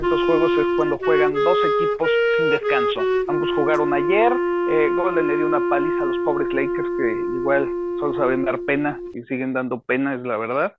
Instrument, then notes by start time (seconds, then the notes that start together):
clarinet
0.01 F4
0.99 F#4
1.31 G#4
2.00 A#4
2.61 G#4
2.95 F#4
3.24 F4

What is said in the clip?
estos juegos es cuando juegan dos equipos sin descanso. Ambos jugaron ayer, eh, Golden le dio una paliza a los pobres Lakers que igual solo saben dar pena y siguen dando pena, es la verdad.